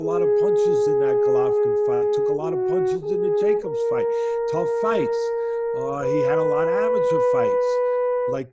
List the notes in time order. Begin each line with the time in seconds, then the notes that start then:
0.00 G#4
2.39 F#4
3.02 G#4
3.62 A#4
6.00 B4